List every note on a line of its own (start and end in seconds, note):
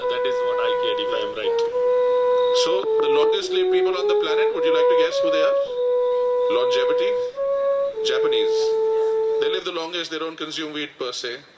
0.00 1.39 B4
1.42 1.71 A#4
1.71 2.83 B4
2.83 3.39 A4
3.41 3.96 F#4
3.96 4.25 G#4
4.25 4.53 A4
4.53 5.09 B4
5.09 5.66 C#5
5.66 7.34 B4
7.34 7.90 C#5
7.93 9.63 A4